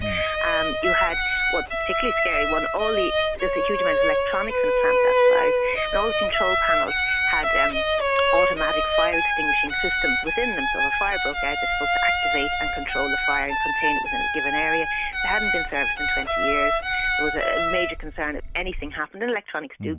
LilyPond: \new Staff \with { instrumentName = "violin" } { \time 4/4 \tempo 4 = 107 dis''4. e''8 fis''4 e''4~ | e''4 dis''4 cis''2 | b'2~ b'16 dis''4 e''8.~ | e''16 fis''4 e''8 dis''8 cis''4 dis''8.~ |
dis''16 gis''4 fis''4 gis''4. fis''16~ | fis''16 f''2~ f''8. fis''4 | a''4 gis''2 fis''4 | gis''8 fis''8 e''4 fis''4 e''4 | }